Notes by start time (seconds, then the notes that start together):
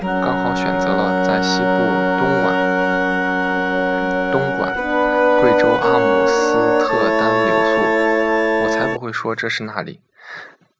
0.00 F#3 C#4 A#4 F#5
4.74 B3 D4 B4
5.81 A#3 C#4 C#5
6.36 D4
6.87 A3 E4 A5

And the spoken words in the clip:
刚好选择了在西部东莞。东莞。东莞，贵州阿姆斯特丹留宿。我才不会说这是那里。